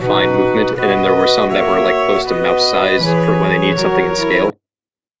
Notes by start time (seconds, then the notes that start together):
0.00 B2 D#4 F#4 B4
0.74 B3 F#4 B4 D#5
1.49 A#3 C#5 E5
2.24 B3 B4 D#5
2.99 E3 G#4 C#5
3.75 F#3 F#4 A#4
4.14 E4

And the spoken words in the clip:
fine movement, and then there were some that were like close to mouse size for when they needed something in scale.